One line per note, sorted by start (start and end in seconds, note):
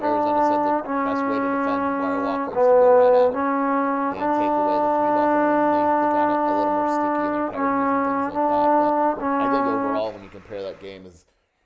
0.00 0.83 D4
0.84 2.51 C#4
2.54 3.33 B3
3.33 4.16 C#4
4.19 7.52 D4
7.53 8.33 C#4
8.33 9.16 D4
9.20 10.03 C#4